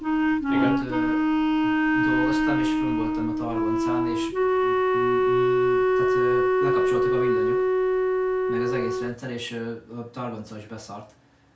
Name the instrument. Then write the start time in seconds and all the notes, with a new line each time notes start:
clarinet
0.00 D#4
0.40 C#4
0.89 D#4
3.48 E4
4.32 F#4